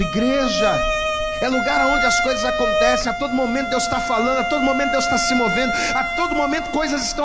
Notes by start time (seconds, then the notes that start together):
0.00 D#5
1.51 F5
2.27 D#5
3.03 F5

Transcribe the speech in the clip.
Igreja é lugar onde as coisas acontecem. A todo momento Deus está falando, a todo momento Deus está se movendo, a todo momento coisas estão